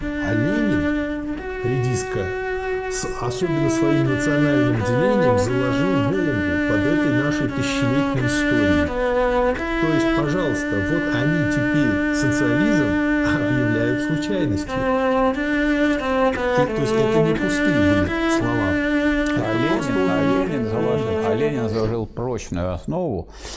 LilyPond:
\new Staff \with { instrumentName = "cello" } { \time 4/4 \tempo 4 = 88 d'2 fis'2~ | fis'4 e'4 d'4 b4 | cis'4 d'2 cis'4 | d'4 b4 e'4 d'4~ |
d'1~ | d'4. c'4 d'4 c'8 | b8 a4 d'4 e'8 d'4~ | d'8 e'8 cis'4 a2 | }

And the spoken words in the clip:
а Ленин, редиска с особенно своим национальным делением заложил бомбу под этой нашей тысячелетней историей. То есть, пожалуйста, вот они теперь социализм объявляют случайностью. И, то есть это не пустые были слова. А Ленин, а, Ленин заложил, а Ленин заложил прочную основу